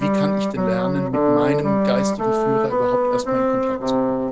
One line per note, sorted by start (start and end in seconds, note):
0.00 0.53 G3
0.56 1.10 F#3
1.11 1.62 D3
1.62 2.16 G3
2.18 2.69 A3
2.69 3.23 B3
3.25 3.79 C4
3.79 4.31 C3